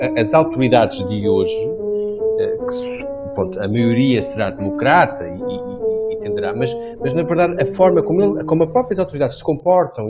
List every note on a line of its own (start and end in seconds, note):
0.00 0.38 D#4
0.38 0.57 E4
0.57 0.77 D#4
0.79 0.97 C#4
0.97 1.17 B3
1.21 1.77 A3
1.77 2.17 G#3
2.18 2.58 A3
2.58 2.98 B3
2.99 3.39 C#4
3.39 3.77 F#3
3.77 4.16 B3
4.16 4.56 C#4
4.57 4.97 D4
4.98 5.38 C#4
5.39 5.79 B3
5.79 6.19 A3
6.19 6.56 G#3
6.56 6.96 A#3
7.00 7.40 B3
7.41 7.56 F3
7.56 7.76 G3
7.80 8.17 G#3
8.17 8.57 D#3